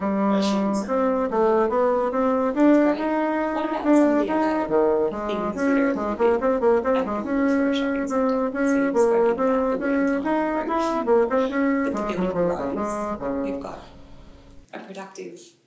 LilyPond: \new Staff \with { instrumentName = "bassoon" } { \time 4/4 \tempo 4 = 141 g2 c'4 a4 | b4 c'4 d'4 dis'4~ | dis'4 d'4 dis'4 dis4 | gis4 cis'4 gis8 ais8 c'8 ais8 |
c'8 gis8 cis'2 c'4 | cis'4 ais4 c'4 cis'4 | dis'4 e'4 ais8 c'8 cis'4 | gis8 fis8 f8 cis8 gis4 cis4 | }